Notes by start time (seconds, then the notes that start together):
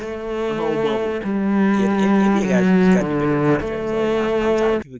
0.00 A3
1.23 G3
2.42 F#3
3.00 D3
3.60 A3